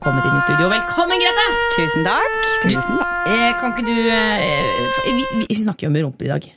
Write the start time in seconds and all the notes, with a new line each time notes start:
0.02 F4
1.08 A#4
2.16 A4
2.73 F4
3.82 A#4
4.36 C5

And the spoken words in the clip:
kommet inn i studio. Velkommen, Grete! Tusen takk. Tusen takk. Eh, kan ikke du eh, vi, vi, snakker jo om rumper i dag.